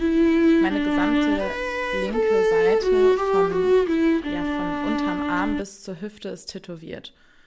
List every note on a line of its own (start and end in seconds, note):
0.00 0.70 E4
0.70 1.39 D4
1.39 2.10 B4
2.13 2.82 A4
2.82 3.16 F#4
3.16 3.51 G4
3.51 3.86 F#4
3.87 4.22 E4
4.23 5.62 D4